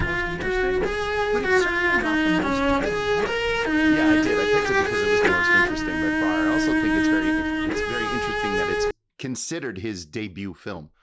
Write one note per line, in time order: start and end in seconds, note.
0.00 0.40 F4
0.41 0.82 F#4
0.84 1.44 G#4
1.44 1.61 F#4
1.61 2.01 F4
2.02 2.42 D#4
2.42 2.82 C#4
2.84 3.24 G#4
3.26 3.65 A#4
3.65 4.26 D#4
4.26 4.65 G#4
4.65 4.85 G4
4.85 5.25 G#4
5.28 5.67 F4
5.67 7.70 D#4
7.72 8.91 G#4